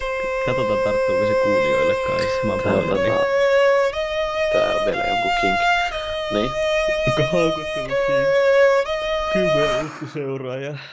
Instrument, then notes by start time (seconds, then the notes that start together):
violin
0.00 C5
2.95 C#5
3.93 D#5
4.93 F5
5.91 D#5
7.89 C#5
8.85 D#5